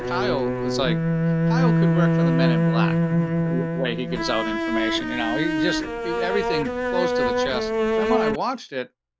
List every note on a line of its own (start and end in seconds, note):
0.00 0.83 B2
0.83 4.16 E3
4.16 4.99 E4
4.99 5.83 D#4
5.83 6.66 A#3
6.66 7.49 B3
7.51 8.34 A3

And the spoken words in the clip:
Kyle was like, Kyle could work for the Men in Black the way he gives out information. You know, he just everything close to the chest. Then when I watched it,